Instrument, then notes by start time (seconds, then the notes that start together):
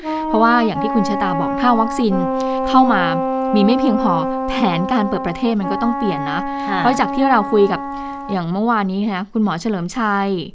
saxophone
0.00 D#4
0.69 C#4
2.05 C4
5.57 C#4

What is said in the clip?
เพราะว่าอย่างที่คุณชะตาบอกถ้าวัคซีนเข้ามามีไม่เพียงพอแผนการเปิดประเทศมันก็ต้องเปลี่ยนนะเพราะจากที่เราคุยกับอย่างเมื่อวานนี้นะคุณหมอเฉลิมชัย